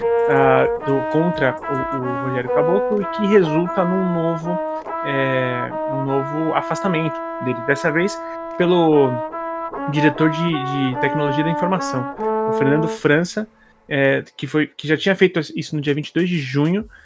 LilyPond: \new Staff \with { instrumentName = "trombone" } { \time 4/4 \tempo 4 = 148 ais2 dis'2 | e'4 cis'4 b4. e'8~ | e'8 dis'8 e'2 dis'4 | e'2 dis'4 e'4~ |
e'1~ | e'2 dis'4 e'4 | cis'8 d'8 e'4 fis'4 d'4~ | d'4 cis'4 a2 | }